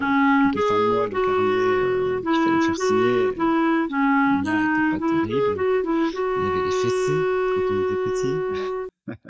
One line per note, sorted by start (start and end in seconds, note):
0.00 0.53 C#4
0.53 1.09 G#4
1.11 2.22 F#4
2.22 2.76 E4
2.76 3.32 F#4
3.36 3.88 E4
3.88 4.43 C#4
4.43 4.98 D#4
4.98 5.26 E4
5.28 5.55 G#4
5.55 5.83 F#4
5.83 6.11 E4
6.12 8.89 F#4